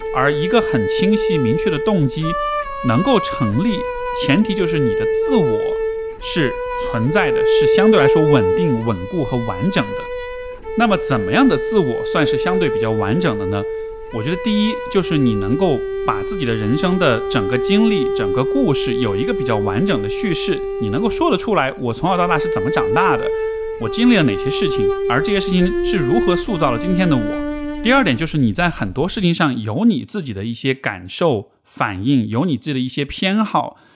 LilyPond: \new Staff \with { instrumentName = "viola" } { \time 4/4 \tempo 4 = 68 a'2~ a'8 d''8 cis''4 | b'4 a'2 b'4 | a'2 b'2 | a'1 |
b'4 g'2.~ | g'1~ | g'4 a'2 g'4~ | g'4 f'4 d'2 | }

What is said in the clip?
而一个很清晰、明确的动机能够成立，前提就是你的自我是存在的，是相对来说稳定、稳固和完整的。那么，怎么样的自我算是相对比较完整的呢？我觉得第一就是你能够把自己的人生的整个经历、整个故事有一个比较完整的叙事，你能够说得出来，我从小到大是怎么长大的，我经历了哪些事情，而这些事情是如何塑造了今天的我。第二点就是你在很多事情上有你自己的一些感受、反应，有你自己的一些偏好，